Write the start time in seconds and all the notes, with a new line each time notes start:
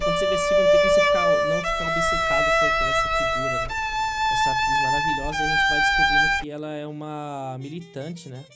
0.00 D5
1.63 E5
3.68 A5
5.32 G5